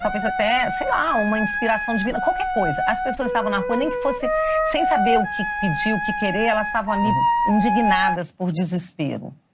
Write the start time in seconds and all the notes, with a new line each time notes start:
0.00 F#5
1.03 G#5
2.11 F#5
3.19 B4
4.20 D#5
4.74 F#5
5.23 G#5
6.86 A#5
7.50 G#5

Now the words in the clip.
Talvez até, sei lá, uma inspiração divina, qualquer coisa. As pessoas estavam na rua, nem que fosse sem saber o que pedir, o que querer, elas estavam ali uhum. indignadas por desespero.